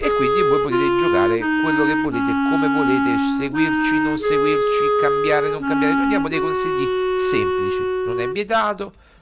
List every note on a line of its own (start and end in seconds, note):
0.01 0.69 G#4
0.69 1.38 F4
1.38 2.08 D#4
2.09 3.49 C#4
3.51 4.19 D#4
4.19 5.58 G#4
5.58 6.28 C#4
6.30 8.36 F#4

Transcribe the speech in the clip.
e, quindi voi potete giocare quello che volete come volete seguirci non seguirci cambiare non cambiare. Noi diamo dei consigli semplici. Non è vietato